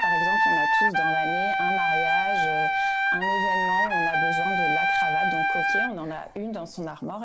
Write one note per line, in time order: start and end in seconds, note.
0.00 0.91 A5
0.93 3.20 G5
3.20 3.89 A#5
3.89 4.12 G#5
4.12 5.94 G5